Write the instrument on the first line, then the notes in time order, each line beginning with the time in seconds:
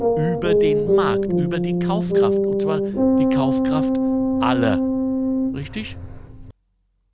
tuba
0.00 A#3
0.43 G#3
0.86 G3
1.28 F3
2.09 G3
2.96 C4